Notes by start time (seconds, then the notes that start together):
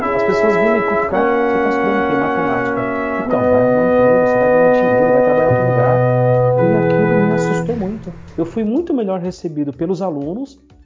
0.00 C#4 E4 G#4 E5
1.10 A#3 C#4 F#4 F#5
2.75 E5
3.25 B3 D#5
5.49 B2
6.55 E3 G#4 B4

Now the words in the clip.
As pessoas vinham me cutucar, você está estudando o quê? Matemática. Então, vai arrumar um emprego, você vai ganhar dinheiro, vai trabalhar em outro lugar. E aquilo me assustou muito. Eu fui muito melhor recebido pelos alunos